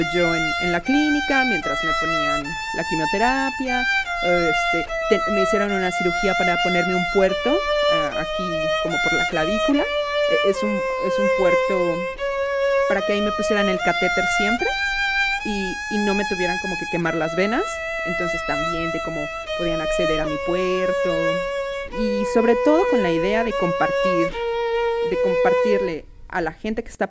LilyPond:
\new Staff \with { instrumentName = "violin" } { \time 4/4 \tempo 4 = 74 f''4 g''4 e''4 a''4~ | a''8 g''8 f''4 e''4 f''4~ | f''4 d''4 dis''4 f''8 dis''8 | d''4 c''2 cis''4 |
dis''4 f''4 g''4 gis''4~ | gis''4 e''2. | dis''4 cis''2 b'4~ | b'4 cis''4 ais'4 b'4 | }